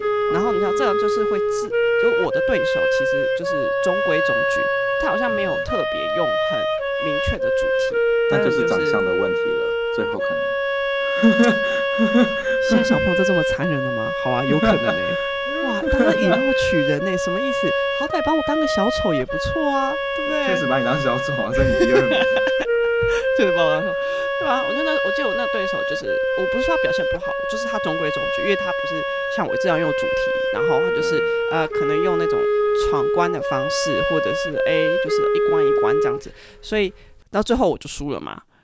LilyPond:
\new Staff \with { instrumentName = "clarinet" } { \time 4/4 \tempo 4 = 53 gis'4. ais'8 c''4 cis''4~ | cis''4 dis''4 cis''8 c''8 ais'4~ | ais'4 cis''2 c''4 | cis''2 c''4 cis''4 |
dis''4 cis''2 c''4 | ais'8 c''8 cis''2 c''4 | cis''2 c''4 ais'4 | gis'4. cis''4 c''8 gis'4 | }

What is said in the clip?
然后你知道这样就是会自，就我的对手其实就是中规中矩，他好像没有特别用很明确的主题，那就是长相的问题了，最后可能。现在小朋友都这么残忍了吗？好啊，有可能呢、欸。哇，大家以貌取人呢、欸，什么意思？好歹帮我当个小丑也不错啊，对不对？确实把你当小丑啊，所以你第二名、啊。确实把我当小丑，对吧？我觉得，我记得我那对手就是，我不是说他表现不好，就是他中规中矩，因为他不是像我这样用主题，然后他就是、嗯、呃，可能用那种闯关的方式，或者是哎，就是一关一关这样子，所以到最后我就输了嘛，